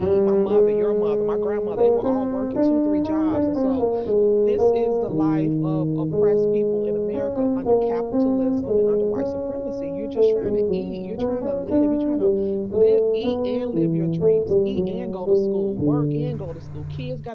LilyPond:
\new Staff \with { instrumentName = "tuba" } { \time 4/4 \tempo 4 = 118 g4 gis2~ gis8 ais8 | c'4 d'4 dis'8 d'8 c'8 ais8 | gis4 ais4 dis2 | gis2 cis'8 c'8 ais4 |
c'4 gis4 cis'2 | a8 gis8 fis4 b8 cis'8 d'4 | g4 a4 b4 e4 | a8 g8 fis4 g4 d4 | }